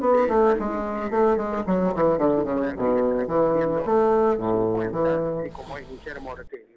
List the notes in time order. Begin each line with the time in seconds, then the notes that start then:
0.00 B3
0.28 A3
0.59 G#3
1.10 A3
1.36 G#3
1.66 F#3
1.95 E3
2.17 D3
2.43 C#3
2.76 B2
3.27 E3
3.85 A3
4.37 A2
4.91 E3